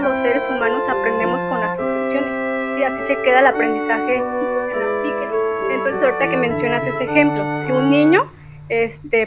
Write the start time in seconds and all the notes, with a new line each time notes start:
0.00 C4 E4 C5 G5
0.31 A#3
0.59 A3 F4 A5
0.89 G3
1.19 F3
1.77 C4 G4 E5
2.95 C#4 A4
3.52 D4 F#4 F#5
4.14 B3 B4 D5
4.72 G#3 E4
5.28 A3 A4 C#5
5.60 G3
5.88 F#3 F#4 D5
6.19 E3
6.47 D3 E4 E5
6.78 C#3
7.04 D3 D4 F#5
7.65 C#4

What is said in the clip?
los seres humanos aprendemos con asociaciones, ¿sí? Así se queda el aprendizaje pues en la psique. Entonces, ahorita que mencionas ese ejemplo, si un niño, este,